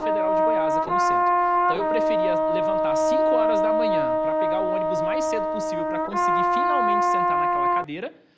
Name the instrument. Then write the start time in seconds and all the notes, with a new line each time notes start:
trombone
0.00 D#4
0.88 F4
1.76 D#4
6.12 F4